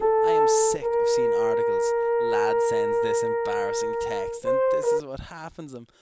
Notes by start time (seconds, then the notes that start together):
0.00 A4
0.81 A#4
4.43 C5
4.83 A#4